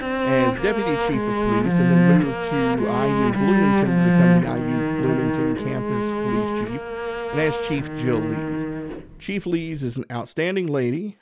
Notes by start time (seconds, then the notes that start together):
0.00 C4
0.57 A#3
1.12 G#3
1.65 F3
2.22 A#3
2.78 G#3
3.35 G3
3.86 F3
4.44 D#3
5.58 G#3
6.67 A#3
7.78 D#3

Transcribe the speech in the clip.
as deputy chief of police and then moved to IU Bloomington to become the IU Bloomington campus police chief, and as Chief Jill Lees. Chief Lees is an outstanding lady.